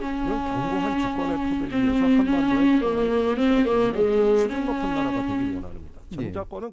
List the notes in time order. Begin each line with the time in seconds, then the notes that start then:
0.00 C#4
1.71 C4
2.26 C#4
2.81 A#3
3.36 C4
3.64 A#3
3.94 G#3
4.49 C#4